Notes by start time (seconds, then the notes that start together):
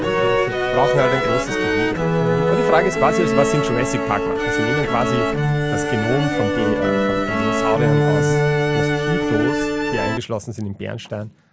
0.00 F#3 F#4 A#4 C#5
0.50 B3 B4 D#5
0.97 G#3 B3 E5
1.27 C#4
1.45 F#3 D#4 A4 F#5
1.95 E3 B3 G#4 E5
2.92 A3 C#4 A4
4.36 D4 F#5
4.86 A3 C#4 E5
5.33 D3 D4 F#5
5.85 D4
6.09 C#4
6.31 B3 B4
6.57 A3
6.80 G3 E5
7.27 A3 C#4 A4
7.74 D3 D4 F#5
9.22 D4
9.47 A5
9.96 C4 E4